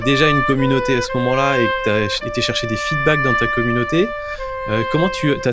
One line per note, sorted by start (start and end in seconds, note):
0.00 0.55 D5
0.57 1.08 B4
1.08 2.17 C5
2.20 4.38 D5
4.38 5.47 C5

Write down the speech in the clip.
déjà une communauté à ce moment-là et que tu as été des feedbacks dans ta communauté? Comment tu as